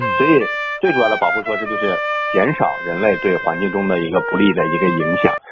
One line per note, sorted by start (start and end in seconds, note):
0.00 0.39 C5
0.39 0.81 D5
0.84 1.21 G5
1.21 1.42 F5
1.44 1.65 E5
1.65 2.46 D5
2.46 4.12 C5
4.14 4.56 A#4
4.58 4.99 C5
4.99 5.38 D5